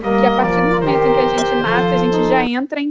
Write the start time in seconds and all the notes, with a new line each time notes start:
0.00 G3 A#3 A#4 D#5
0.42 F3 D5
0.81 D#3 G4 C5
1.64 F3 F4 A4
2.08 D#4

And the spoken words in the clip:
que a partir do momento em que a gente nasce, a gente já entra em